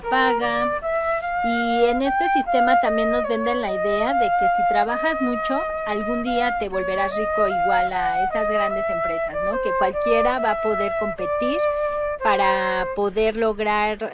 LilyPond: \new Staff \with { instrumentName = "flute" } { \time 4/4 \tempo 4 = 148 ais'4 d''4 e''4 f''4~ | f''4 g''4 f''4 dis''4 | cis''4 dis''4 f''2 | dis''2.~ dis''8 f''8~ |
f''8 cis''4 dis''4 f''4 fis''8~ | fis''8 dis''4 e''4. d''8 c''8~ | c''8 d''4 e''2 d''8~ | d''2 c''2 | }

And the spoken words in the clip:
paga. Y en este sistema también nos venden la idea de que si trabajas mucho, algún día te volverás rico igual a esas grandes empresas, ¿no? Que cualquiera va a poder competir para poder lograr